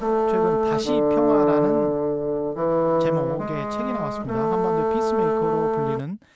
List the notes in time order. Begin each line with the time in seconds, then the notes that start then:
0.00 A3
0.83 D3
2.55 E3
3.38 G#3
4.27 A3